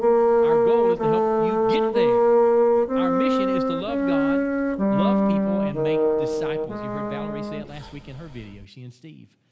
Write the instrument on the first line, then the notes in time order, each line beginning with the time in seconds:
bassoon
0.00 A#3
0.98 A3
1.92 A#3
2.87 C4
3.86 C#4
4.77 G3
5.72 D#3
6.68 G#3